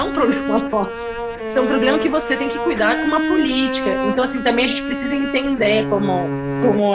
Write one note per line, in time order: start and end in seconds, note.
0.02 0.70 C#4
0.70 1.38 A#3
1.38 2.07 A3
2.07 2.77 A#3
2.79 3.48 D#4
3.48 4.18 C4
4.18 5.57 C#4
5.59 6.79 C#3